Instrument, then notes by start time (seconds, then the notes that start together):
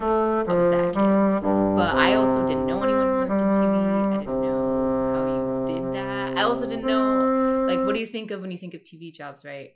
bassoon
0.00 A3
0.46 F3
0.94 G3
1.41 G2
1.89 C3
2.80 C4
3.27 G3
4.25 C3
6.81 C4